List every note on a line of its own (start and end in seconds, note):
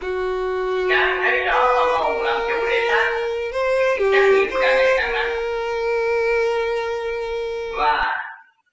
0.01 1.51 F#4
1.51 2.01 B4
2.02 3.52 A#4
3.52 3.98 C5
3.98 4.48 G4
4.50 5.00 C5
5.00 8.00 A#4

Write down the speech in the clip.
càng thấy rõ phần hồn làm chủ thể xác thì cái trách nhiệm càng ngày càng nặng. Và